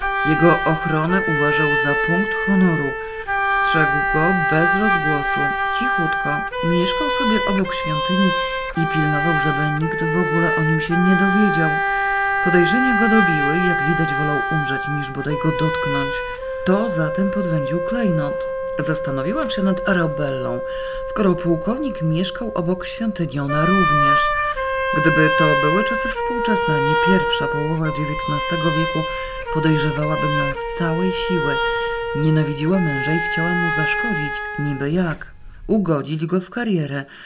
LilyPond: \new Staff \with { instrumentName = "oboe" } { \time 4/4 \tempo 4 = 55 g'4 a'2 g'4~ | g'2 b'4 c''4 | g'4 a'4 g'2~ | g'2 b'4 c''4~ |
c''1~ | c''4. d''4 c''4. | ais'4. c''4. ais'8 c''8 | ais'2 gis'2 | }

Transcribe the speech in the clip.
Jego ochronę uważał za punkt honoru. Strzegł go bez rozgłosu, cichutko, mieszkał sobie obok świątyni i pilnował, żeby nikt w ogóle o nim się nie dowiedział. Podejrzenia go dobiły, jak widać wolał umrzeć niż bodaj go dotknąć. To zatem podwędził klejnot. Zastanowiłam się nad Arabellą. Skoro pułkownik mieszkał obok świątyni, ona również. Gdyby to były czasy współczesne, nie pierwsza połowa XIX wieku, podejrzewałabym ją z całej siły. Nienawidziła męża i chciała mu zaszkodzić, niby jak. Ugodzić go w karierę,